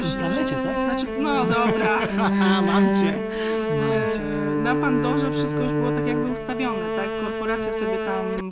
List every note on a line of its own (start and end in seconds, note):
0.00 1.05 C4
1.05 2.09 A3
2.09 3.12 G3
3.12 4.18 A3
4.18 6.27 D3
6.27 8.38 A3